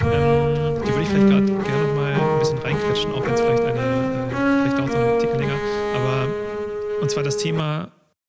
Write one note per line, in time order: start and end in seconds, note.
0.01 0.82 A#3
0.83 1.07 G#3
1.07 1.61 G3
1.62 2.16 G#3
2.16 2.70 D#3
2.71 3.25 G#3
3.27 3.76 A#3
3.76 4.30 C4
4.32 4.86 C#4
4.87 5.41 A#3
5.41 7.57 G#3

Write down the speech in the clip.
Ähm, die würde ich vielleicht gerade gerne noch mal ein bisschen reinquetschen, auch wenn es vielleicht eine, äh, vielleicht dauert es noch einen Ticken länger. Aber und zwar das Thema,